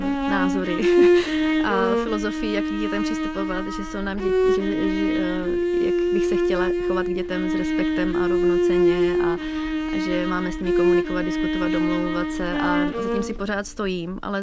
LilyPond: \new Staff \with { instrumentName = "viola" } { \time 4/4 \tempo 4 = 144 cis'4. dis'8 f'4 dis'4 | ais4 dis'2.~ | dis'2 fis'4 dis'4~ | dis'4 f'2.~ |
f'4. dis'2 f'8~ | f'2~ f'8 dis'4.~ | dis'4. f'4 dis'4.~ | dis'2 d'4 ais4 | }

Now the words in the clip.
názory a filozofii, jak k dětem přistupovat, že jsou nám děti, že, že uh, jak bych se chtěla chovat k dětem s respektem a rovnoceně a, a že máme s nimi komunikovat, diskutovat, domlouvat se a zatím si pořád stojím, ale